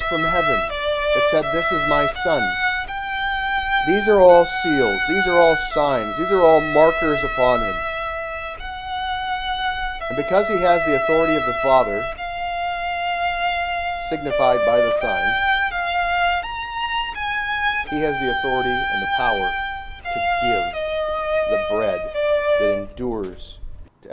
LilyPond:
\new Staff \with { instrumentName = "violin" } { \time 4/4 \tempo 4 = 84 e''4 d''4 e''4 fis''4 | g''2 fis''2 | e''1 | fis''2 e''2~ |
e''4 f''2. | d''4 g''4 f''4 ais''4 | gis''4 g''2. | f''4 dis''2 d''4 | }